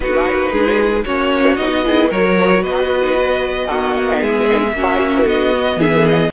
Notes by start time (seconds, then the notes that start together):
0.00 B3 D#4 F#4 B4
0.26 A#3
0.51 G#3 G#4
1.04 A#3 C#4 F#4 C#5
1.56 B3 D#4 D#5
1.85 E4 G#4
2.10 F#3 F#4 A#4 C#5
2.62 B3 B4 D#5
3.68 A#3 B3 F#4
4.20 G#3 G#4 E5
4.72 A#3 C#4 F#4
5.25 B3 D#5
5.76 E3 G#4 E5
6.08 D#5